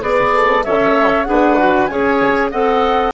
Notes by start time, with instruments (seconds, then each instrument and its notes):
0.00 bassoon B3, clarinet G#4, flute B4, oboe D5
0.35 flute A4
0.63 bassoon C#4, clarinet A4, oboe C#5, flute E5
1.23 bassoon D4, clarinet G#4, oboe B4, flute F#5
1.57 clarinet F#4
1.86 bassoon C#4, clarinet G#4, oboe C#5, flute G#5
2.50 bassoon C4, clarinet A4, oboe D#5, flute F#5